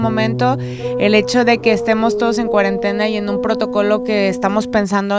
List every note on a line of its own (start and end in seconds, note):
0.00 0.79 B2
0.79 1.60 B3
1.62 2.00 A#3
2.00 2.41 G#3
2.44 3.25 A#3
3.25 4.84 B3